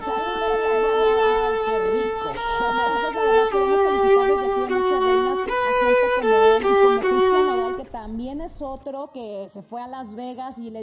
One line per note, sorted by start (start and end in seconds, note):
0.00 2.34 A4
2.36 3.13 A#4
3.13 3.51 A4
3.51 4.68 G4
4.68 5.46 F#4
5.48 6.22 B4
6.22 6.61 A4
6.62 7.01 G4
7.02 7.80 F#4